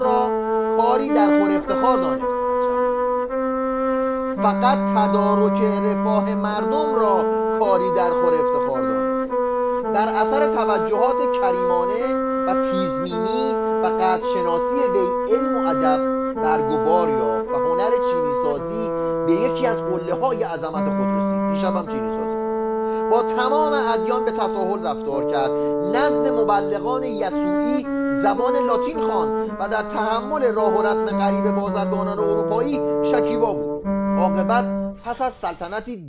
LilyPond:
\new Staff \with { instrumentName = "bassoon" } { \time 4/4 \tempo 4 = 55 a4 d'8 c'8 b4 c'4 | g2 a4 b4 | c'8 b8 a4 b4 c'4 | a4 b4 c'4 a4 |
b4 e2 g4 | a2. d4~ | d4 d'8 cis'8 b8 a8 gis4 | a8 g8 fis8 e8 d4 g4 | }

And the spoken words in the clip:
را کاری در خور افتخار دانست. عجب فقط تدارک رفاه مردم را کاری در خور افتخار دانست. در اثر توجهات کریمانه و تیزمینی و قدرشناسی وی علم و ادب برگ و بار یافت و هنر چینی سازی به یکی از قله های عظمت خود رسید. دیشب هم چینی سازی خوندیم. با تمام ادیان به تساهل رفتار کرد. نزد مبلغان یسوعی زبان لاتین خواند و در تحمل راه و رسم غریب بازرگانان اروپایی شکیبا بود. عاقبت پس از سلطنتی